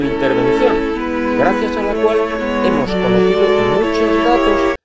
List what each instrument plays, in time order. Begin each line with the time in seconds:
0.00 cello A3, viola C#4, violin E4 A4
0.93 cello G#3, viola B3, violin B4
1.89 viola A3, cello A3, violin C#5
2.39 cello G#3, viola B3
2.84 cello F#3, viola F#4, violin A4 D5
3.33 cello G#3
3.81 cello A3, viola E4, violin C#5
4.28 cello A#3, violin G4